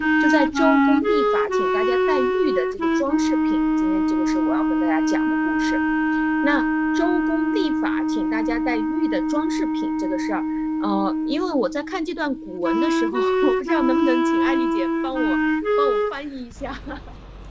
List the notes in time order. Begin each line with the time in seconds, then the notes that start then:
0.00 D#4
0.52 C#4
1.01 G#4
1.48 F#4
2.78 E4
3.04 D#4
12.62 E4
13.11 F#4
13.65 E4
15.11 D#4
15.62 G#4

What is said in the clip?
就在周公立法，请大家戴玉的这个装饰品，今天这个是我要跟大家讲的故事。那。周公立法，请大家带玉的装饰品这个事儿，呃，因为我在看这段古文的时候， 我不知道能不能请艾丽姐帮我帮我翻译一下。